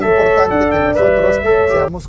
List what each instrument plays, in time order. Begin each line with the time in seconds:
0.00 tuba A3, trombone A4, horn C#5, trumpet E5
0.48 tuba D4, horn D5, trumpet F#5
0.71 trumpet G5
0.94 tuba G3, trombone B4, trumpet E5
1.42 tuba A3, trombone A4, horn C#5
1.69 trombone G4